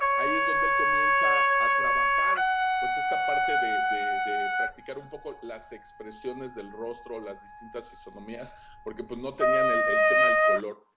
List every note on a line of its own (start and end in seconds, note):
0.00 2.35 C#5
2.36 4.71 F#5
4.71 9.40 G#5
9.40 10.57 D#5